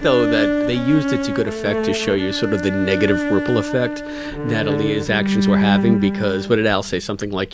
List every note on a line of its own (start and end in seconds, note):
0.00 0.72 D4
0.73 1.45 C#4
1.45 2.17 A3
2.17 4.32 D4
4.32 5.05 D3
5.07 6.52 G3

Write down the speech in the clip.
though that they used it to good effect to show you sort of the negative ripple effect that Alia's actions were having because what did Al say? Something like,